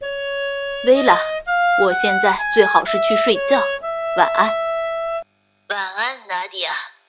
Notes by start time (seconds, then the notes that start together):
0.01 C#5
0.94 D#5
1.45 F5
1.88 F#5
2.37 G#5
2.85 E5
3.33 C#5
3.81 E5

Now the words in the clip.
薇拉，我现在最好是去睡觉，晚安。晚安，纳迪亚，